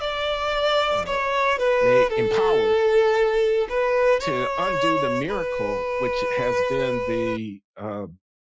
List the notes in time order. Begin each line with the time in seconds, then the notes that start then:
0.00 D5
1.06 C#5
1.58 B4
2.09 A4
3.69 B4
4.20 C#5
5.28 B4